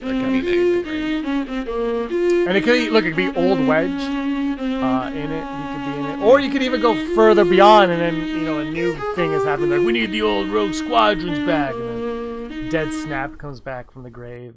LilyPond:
\new Staff \with { instrumentName = "viola" } { \time 4/4 \tempo 4 = 144 c'4 f'4 dis'4 cis'8 c'8 | ais4 f'4 dis'4. cis'8 | c'4 cis'2 c'4 | cis'1 |
dis'4 f'2 dis'4~ | dis'4 ais'8 gis'8 g'4 f'4 | dis'2. d'4 | ais2 dis'2 | }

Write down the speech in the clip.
That can Yep. mean anything, right? And it could be- look, it could be old Wedge uh, in it. He could be in it, or you could even go further beyond, and then you know a new thing has happened. Like we need the old Rogue Squadrons back, and then Dead Snap comes back from the grave,